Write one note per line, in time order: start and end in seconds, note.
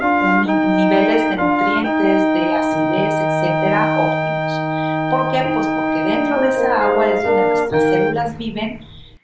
0.00 0.44 D4
0.00 0.46 F4
0.00 6.32 A#4
0.00 0.45 F5
0.44 1.34 D#4
0.44 1.36 D#4
0.44 1.37 G5
1.37 1.83 D4
1.37 1.83 F4
1.37 1.82 F5
1.83 2.72 D#4
1.83 7.23 D#4
1.83 6.79 G5
2.72 5.42 D#3
5.44 6.12 D#4
6.13 6.35 D4
6.32 6.56 C4
6.32 7.22 C5
6.56 6.78 A#3
6.78 7.23 G#3
6.78 7.69 F5
7.23 7.70 A#3
7.23 7.68 D4
7.23 8.16 A#4
7.68 8.16 D#3
7.68 8.13 A#3
7.68 8.17 G5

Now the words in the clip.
un, niveles de nutrientes, de acidez, etcétera, óptimos. ¿Por qué? Pues porque dentro de esa agua es donde nuestras células viven.